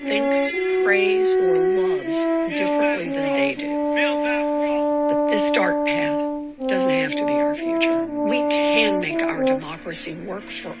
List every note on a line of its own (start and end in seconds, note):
0.00 0.50 C#4
0.52 2.02 F#4
2.02 2.49 E4
2.49 3.00 D4
3.03 3.53 C#4
3.56 6.58 D4
6.58 7.07 C4
7.07 7.57 D4
7.57 8.06 E4
8.06 9.07 D4
9.08 9.33 E4
9.36 9.61 C4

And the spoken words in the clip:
thinks, prays, or loves differently than they do. But this dark path doesn't have to be our future. We can make our democracy work for